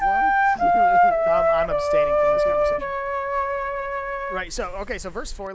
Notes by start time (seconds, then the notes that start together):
0.00 G5
0.58 F5
1.10 E5
1.69 D5
2.79 C#5